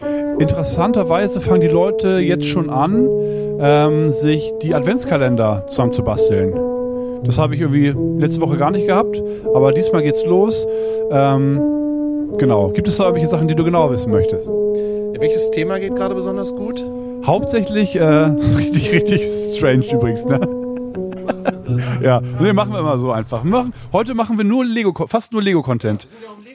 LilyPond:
\new Staff \with { instrumentName = "tuba" } { \time 4/4 \tempo 4 = 83 d'8 cis'8 b4 a4 d4 | gis4 a4. b8 cis'4 | b8 a8 b4 b,4 e4 | gis4 a2. |
d'4 gis4 ais4 b8 a8 | gis4 a4 b2 | cis'4 d'4 gis4. ais8 | b4 fis4 b,2 | }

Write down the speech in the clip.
Interessanterweise fangen die Leute jetzt schon an, ähm, sich die Adventskalender zusammenzubasteln. Das habe ich irgendwie letzte Woche gar nicht gehabt, aber diesmal geht's los. Ähm, genau. Gibt es da irgendwelche Sachen, die du genau wissen möchtest? Ja, welches Thema geht gerade besonders gut? Hauptsächlich, äh, richtig, richtig strange übrigens, ne? Ja, nee, machen wir immer so einfach. Wir Machen, heute machen wir nur Lego, fast nur Lego-Content.